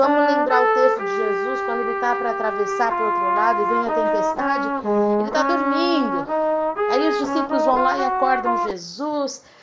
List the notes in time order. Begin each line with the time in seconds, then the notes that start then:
0.03 D4
0.49 A4
0.98 G4
2.89 F4
3.88 D#4
4.38 C#4
4.82 G#3
5.34 C#4
6.27 D#4
6.76 G#4
7.26 C#4
7.49 D#4
7.75 F4
7.98 F#4
8.44 F4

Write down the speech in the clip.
Amo lembrar o texto de Jesus quando ele está para atravessar para o outro lado e vem a tempestade. Ele está dormindo. Aí os discípulos vão lá e acordam Jesus.